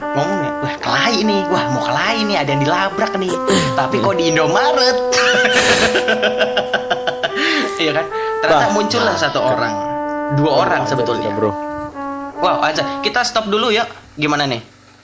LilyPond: \new Staff \with { instrumentName = "trombone" } { \time 4/4 \tempo 4 = 146 d'2 cis'4 d'4~ | d'4 cis'4 d'4 g'4 | c'2 b2~ | b1~ |
b4.~ b16 g'2 a'16~ | a'8. d'4 e'4 d'4~ d'16~ | d'1~ | d'4 cis'4 d'4 cis'4 | }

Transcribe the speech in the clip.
ngomongnya, wah kelahi nih, wah mau kelahi nih, ada yang dilabrak nih. Tapi kok di Indomaret? Iya kan? Ternyata Bah, muncullah nah, satu orang, dua orang sebetulnya. kita, bro. Wow, aja. Kita stop dulu ya. Gimana nih?